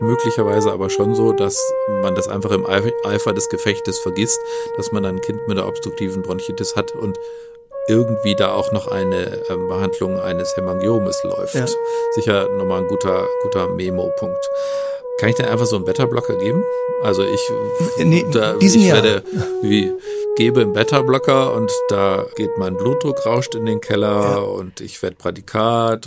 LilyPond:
\new Staff \with { instrumentName = "horn" } { \time 4/4 \tempo 4 = 78 ais'8 a'8 g'4 c''4 ais'4~ | ais'1~ | ais'2 cis''4. b'8 | ais'4 cis''2 ais'4 |
b'2 cis''4. b'8~ | b'8 ais'8 b'2. | ais'4 fis'4 gis'4 a'8 b'8~ | b'4 ais'8 b'8 cis''8 ais'8 b'4 | }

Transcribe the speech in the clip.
möglicherweise aber schon so, dass man das einfach im Eifer des Gefechtes vergisst, dass man ein Kind mit der obstruktiven Bronchitis hat und irgendwie da auch noch eine ähm, Behandlung eines Hämangiomes läuft. Ja. Sicher nochmal ein guter, guter Memo-Punkt. Kann ich denn einfach so einen Beta-Blocker geben? Also ich, nee, da, ich werde, wie, gebe einen Beta-Blocker und da geht mein Blutdruck rauscht in den Keller ja. und ich werde Pradikat